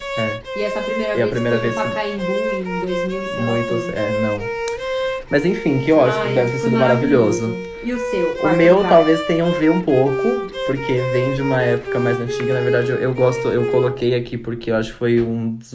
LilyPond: \new Staff \with { instrumentName = "violin" } { \time 4/4 \tempo 4 = 137 cis''4 c''2 cis''4~ | cis''4 c''4 ais'8 c''8 cis''4~ | cis''4 c''4 ais'4 c''4 | ais'1~ |
ais'2 b'4 c''4 | d''4. c''8 ais'8 gis'8 g'4 | c''8 ais'8 c''4 ais'8 gis'8 g'4 | gis'2 ais'4 gis'4 | }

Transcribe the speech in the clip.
É, E essa primeira E a vez primeira foi vez no Pacaembu em 2000 e sei muitos, lá é, não. Mas enfim, que eu acho que Ai, deve ter foi sido maravilhoso. E o seu? O meu lugar? talvez tenha a ver um pouco, porque vem de uma época mais antiga. Na verdade, eu, eu gosto, eu coloquei aqui porque eu acho que foi um dos